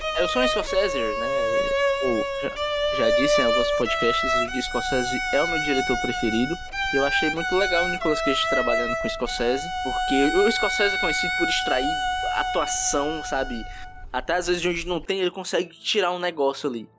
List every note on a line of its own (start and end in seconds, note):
0.00 0.64 D#5
0.66 2.56 C#5
2.56 3.83 D5
3.85 4.47 E5
4.47 6.71 F#5
6.71 7.35 G5
7.36 8.00 F#5
8.00 9.25 E5
9.25 14.03 F#5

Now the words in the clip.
Eu sou um Scorsese, né? Eu já, já disse em alguns podcasts, o Scorsese é o meu diretor preferido. Eu achei muito legal o Nicolas Cage trabalhando com o Scorsese, porque o Scorsese é conhecido por extrair atuação, sabe? Até às vezes de onde não tem, ele consegue tirar um negócio ali.